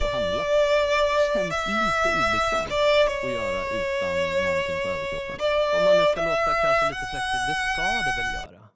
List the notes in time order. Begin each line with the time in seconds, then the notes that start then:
0.00 D5
1.50 E5
2.70 D5
3.07 C#5
5.38 D5
6.15 E5
6.92 F#5